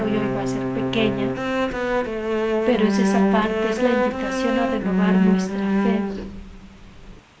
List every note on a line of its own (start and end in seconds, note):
0.00 1.36 C3
1.36 1.71 C4
1.72 2.05 B3
2.05 2.73 A3
2.73 3.42 G3
3.43 3.76 A3
3.76 4.11 B3
4.11 4.80 C4
4.82 5.47 F#3
5.47 6.16 G3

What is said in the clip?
hoy, hoy va a ser pequeña, pero es esa parte, es la invitación a renovar nuestra fe,